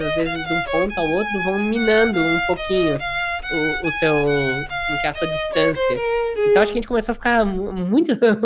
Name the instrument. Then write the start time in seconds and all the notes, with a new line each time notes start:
violin
0.00 D#5
0.25 F5
0.35 F#5
0.45 F5
0.66 C#5
0.89 G#5
1.74 F#5
2.13 F5
2.56 D#5
2.99 F5
3.42 F#5
3.83 G#5
4.26 F#5
4.69 F5
5.14 D#5
5.52 C#5
5.75 C5
5.95 A#4
6.35 G#4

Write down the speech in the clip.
às vezes, de um ponto ao outro, vão minando um pouquinho o, o seu. que é a sua distância. Então acho que a gente começou a ficar muito,